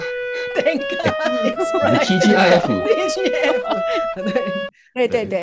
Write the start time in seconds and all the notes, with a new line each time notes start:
0.00 B4
0.77 C#5
1.04 D#5
1.55 E5
2.05 F#5
2.65 D#5
3.16 B4
3.62 E5
4.18 C#5